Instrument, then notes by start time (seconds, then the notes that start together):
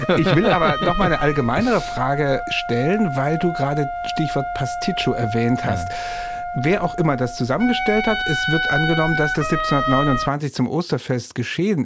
oboe
0.00 D#5
1.78 F5
7.59 F#5
9.39 D#5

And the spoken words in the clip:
Ich will aber noch mal eine allgemeinere Frage stellen, weil du gerade Stichwort Pasticcio erwähnt hast. Wer auch immer das zusammengestellt hat, es wird angenommen, dass das 1729 zum Osterfest geschehen